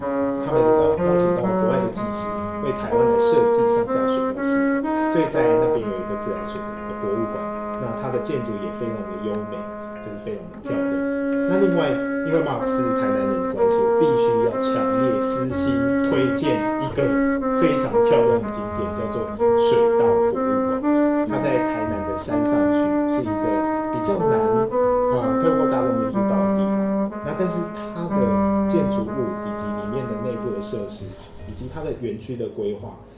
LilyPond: \new Staff \with { instrumentName = "bassoon" } { \time 4/4 \tempo 4 = 62 cis8 dis8 f8 fis8 gis4 ais4 | c'8 cis'8 dis'8 dis8 gis2~ | gis2. cis'4~ | cis'4 c'4 ais4 c'4 |
cis'4 dis'8 cis'8 c'8 ais8 gis4 | ais4 c'8 d'8 dis'4 d'4 | dis'4 a8 b8 c'4 g4 | gis4 g4 gis2 | }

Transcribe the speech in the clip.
他们邀邀请到了国外的技师为台湾来设计上下水道系统，所以在那边有一个自来水的一个博物馆。那它的建筑也非常的优美，就是非常的漂亮。那另外，因为 Mark 是台南人的关系，我必须要强烈私心推荐一个。非常漂亮的景点叫做水稻博物馆，它在台南的山上区，是一个比较难啊透过大众运输到的地方。那但是它的建筑物以及里面的内部的设施，以及它的园区的规划